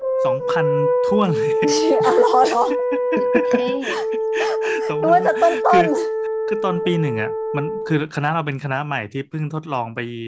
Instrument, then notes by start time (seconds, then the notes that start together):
horn
0.00 C5
0.39 B4
1.24 A4
2.53 B4
3.83 A4